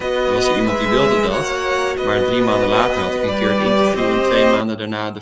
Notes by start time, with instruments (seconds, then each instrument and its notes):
0.00 cello B3, viola F#4, violin B4 D#5
0.66 cello G#3, viola G#4, violin E5
1.30 cello A#3, viola F#4, violin C#5 F#5
1.97 cello B3, violin B4 D#5
3.26 cello G3, viola G4, violin D5
3.94 cello C4, violin C5 D#5